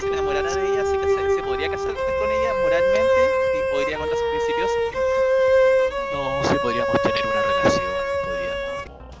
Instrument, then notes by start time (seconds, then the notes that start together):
violin
0.00 G4
1.94 C5
3.94 A#4
4.93 C5
5.91 C#5